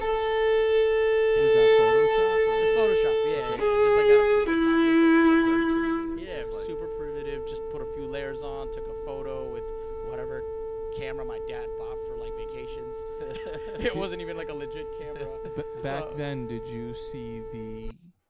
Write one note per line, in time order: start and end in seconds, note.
0.00 3.58 A4
3.59 4.46 G#4
4.46 6.25 E4
6.25 17.89 A4